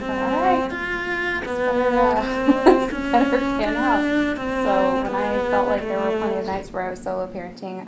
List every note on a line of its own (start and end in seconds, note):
0.00 0.70 C4
0.70 1.43 F4
1.45 2.17 B3
2.17 2.89 C4
2.91 3.63 C#4
3.64 4.36 D4
4.36 5.05 C4
5.05 5.78 B3
5.79 6.52 A3